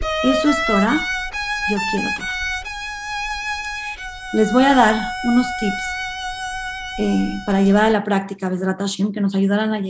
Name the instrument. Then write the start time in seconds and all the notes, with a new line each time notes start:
violin
0.02 D#5
0.45 E5
0.87 F#5
1.33 G#5
1.76 A5
1.97 G#5
2.20 F#5
2.64 G#5
3.97 F#5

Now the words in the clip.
eso es Torah, yo quiero Torah. Les voy a dar unos tips eh, para llevar a la práctica que nos ayudarán